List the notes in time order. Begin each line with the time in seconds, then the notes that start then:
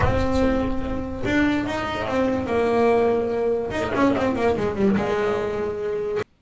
0.00 C4
1.25 D4
1.66 D#4
2.07 C4
2.46 A#3
3.70 D#4
3.94 C#4
4.16 C4
4.35 A#3
4.56 G#3
4.75 G3
4.96 G#3